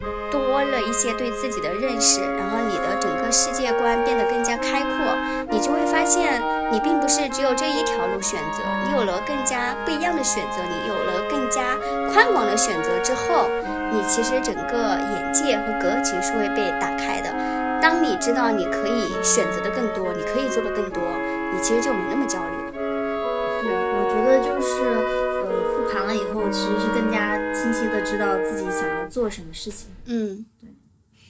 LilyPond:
<<
  \new Staff \with { instrumentName = "flute" } { \time 4/4 \tempo 4 = 66 dis''2 f''2 | g''4 gis''4 f''4 g''4 | gis''4 ais''4 gis''2 | dis''4 f''4 fis''2 |
f''2. fis''4 | e''4 dis''2 cis''4~ | cis''4 e''4 fis''4 dis''4 | b'4 cis''4 b'4 ais'4 | }
  \new Staff \with { instrumentName = "oboe" } { \time 4/4 c''2 cis''2~ | cis''4 c''4 ais'2 | c''4 cis''4 c''8 ais'8 c''4~ | c''4 cis''2 c''4 |
gis'1~ | gis'8 cis''4. c''4 gis'4~ | gis'4 cis''2 b'4 | dis'4 ais'4 gis'4. g'8 | }
  \new Staff \with { instrumentName = "clarinet" } { \time 4/4 gis'1 | ais'4 dis'4 f'4 dis'4~ | dis'1 | gis'2 ais'4 dis'4 |
cis'2. dis'4 | cis'8 gis'8 a'4 gis'8 fis'8 e'4~ | e'4 gis'4 fis'2 | gis'4 dis'2. | }
  \new Staff \with { instrumentName = "bassoon" } { \time 4/4 gis2 cis'4 c'4 | ais4 c'4 d'4 dis'8 d'8 | c'8 ais8 gis8 g8 gis2~ | gis4 cis'8 c'8 ais4 gis4 |
cis'2. c'4 | cis'4 fis4 gis4 cis4~ | cis4 cis'8 b8 ais4 b4 | ais8 gis8 g4 gis4 dis4 | }
>>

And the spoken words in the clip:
多了一些对自己的认识，然后你的整个世界观变得更加开阔，你就会发现你并不是只有这一条路选择，你有了更加不一样的选择，你有了更加宽广的选择之后，你其实整个眼界和格局是会被打开的。当你知道你可以选择的更多，你可以做的更多，你其实就没那么焦虑了。对，我觉得就是，呃，复盘了以后，其实是更加清晰的知道自己想要做什么事情。嗯，对。